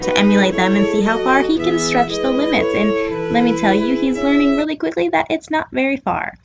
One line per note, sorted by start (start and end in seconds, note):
0.00 0.51 B3
0.00 0.50 D#4
0.00 0.25 F#4
0.00 0.51 B4
0.25 0.51 G#4
0.50 0.77 A3
0.50 1.02 E4
0.50 1.55 A4
0.50 1.01 C#5
0.77 1.03 G#3
1.01 1.55 F#3
1.01 1.55 F#4
1.01 1.52 D#5
1.55 2.06 E3
1.55 2.06 B3
1.55 2.06 G#4
1.55 2.09 E5
2.06 2.56 G#3
2.06 4.65 E4
2.06 2.83 B4
2.06 2.60 D#5
2.56 3.07 A3
2.56 3.09 C#5
2.83 3.60 A4
3.09 3.60 E3
3.09 4.12 B4
3.60 4.12 E4
3.60 4.65 G#4
4.14 4.65 C#4
4.14 4.65 E5